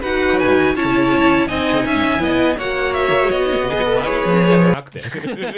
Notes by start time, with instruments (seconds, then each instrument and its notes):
0.00 cello D#4, viola F#4, violin B4 F#5
0.39 violin G#5
0.75 cello C#4, viola E4, violin C#5 A5
1.47 cello C4, viola D#4, violin D#5 G#5
1.84 cello C#4, violin E5
2.18 cello B3, viola E4, violin D#5
2.57 cello A#3, viola F#4, violin C#5 F#5
2.93 violin E5
3.30 cello B3, violin D#5
3.69 viola G#4, violin B4
3.84 viola A4
4.04 cello E4, viola G#4, violin C#5
4.25 cello F3